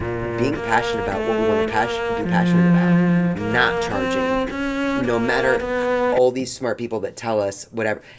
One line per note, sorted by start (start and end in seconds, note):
0.00 0.53 A#2
0.55 1.11 A#3
1.13 1.68 A3
1.68 2.24 A#3
2.24 3.36 F3
3.37 3.91 A#3
3.91 4.47 C4
4.50 5.04 C#4
5.04 5.60 A#3
5.60 6.16 B3